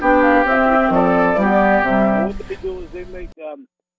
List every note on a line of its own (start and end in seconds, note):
0.00 0.44 B3
0.00 0.44 D4
0.00 0.93 G4
0.00 0.22 G5
0.22 0.45 F5
0.44 1.36 C4
0.44 0.90 C4
0.44 0.93 E5
0.90 1.36 F3
0.90 1.40 A4
0.90 1.84 D5
1.36 1.82 G3
1.36 1.85 B3
1.36 2.32 G4
1.82 2.28 C3
1.82 2.32 G3
1.82 2.31 E5